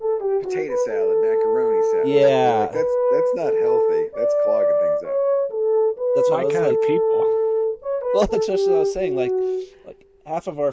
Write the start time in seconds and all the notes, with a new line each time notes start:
0.00 A4
0.20 G4
0.44 F#4
0.68 B4
0.89 A4
2.72 B4
3.40 A4
4.13 D5
5.03 C#5
5.50 A4
5.97 B4
6.39 A4
7.82 C#5
8.01 B4
8.29 A4
8.50 G4
8.98 F#4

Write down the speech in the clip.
potato salad, macaroni salad. Yeah. Like, that's that's not healthy. That's clogging things up. that's what I My was kind like. of people. Well, that's just what I was saying. Like, like half of our